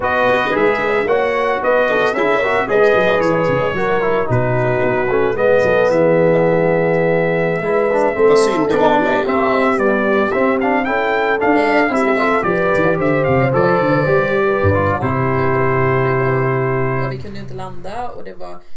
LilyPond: <<
  \new Staff \with { instrumentName = "trumpet" } { \time 4/4 \tempo 4 = 112 dis''4 e''4 fis''4 dis''4 | e''4 dis''4 cis''2 | b'2 dis''4 e''4~ | e''1~ |
e''16 d''4 e''4 d''4 e''8 f''16~ | f''16 g''4 f''4 e''4 d''8.~ | d''16 e''8 f''8 d''2~ d''8. | c''1 | }
  \new Staff \with { instrumentName = "horn" } { \time 4/4 b'2 cis''4 b'8 a'8 | gis'8 ais'8 b'2 ais'4 | fis'2 b'8 a'8 gis'4~ | gis'2~ gis'16 b'4 a'8.~ |
a'8. g'2.~ g'16~ | g'16 a'2 g'8 a'8 b'8.~ | b'16 c''2~ c''8. b'4 | g'1 | }
  \new Staff \with { instrumentName = "trombone" } { \time 4/4 fis'4 gis'4 fis'2 | e'8 fis'8 gis'2 fis'8 e'8 | dis'4. cis'8 b2~ | b2~ b16 e'8 d'8 c'8.~ |
c'16 d'4 c'4 g4 c'8 d'16~ | d'16 e'4 d'4 e'8 f'8 g'8.~ | g'4~ g'16 a'4 g'4~ g'16 f'8 | e'1 | }
  \new Staff \with { instrumentName = "tuba" } { \time 4/4 b4 gis4 ais4 b4 | cis'4 gis8 fis8 e8 cis8 fis4 | b,4 b8 a8 gis8 fis8 e4~ | e2~ e16 gis4 a8.~ |
a16 b4 c'4 b4 c'8.~ | c'16 cis'4 d'4 c'4 f8 e16~ | e16 d8 c8 f8 d8 g4 g,8. | c1 | }
>>